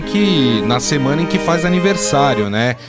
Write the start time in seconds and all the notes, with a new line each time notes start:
0.00 G#3 C4 D#4 G#4
0.79 G3 D#4 A#4 D#5
1.65 G#3 G#4 C5